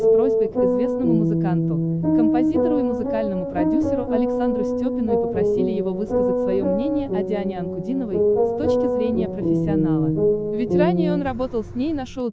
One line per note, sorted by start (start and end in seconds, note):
0.00 0.51 A3
0.55 1.03 B3
1.03 2.03 E3
2.03 2.54 D#4
2.54 3.04 B3
3.04 3.55 C#4
3.56 3.82 D#4
3.83 4.07 C#4
4.07 5.08 B3
5.08 5.33 A#3
5.33 5.56 G#3
5.56 6.07 F#3
6.10 6.61 B3
6.61 7.08 C#4
7.08 8.10 F#3
8.13 8.36 G#3
8.36 8.61 A#3
8.63 9.14 B3
9.15 9.41 F#3
9.42 9.66 E3
9.66 10.16 D#3
10.16 10.66 G#3
10.69 11.20 F3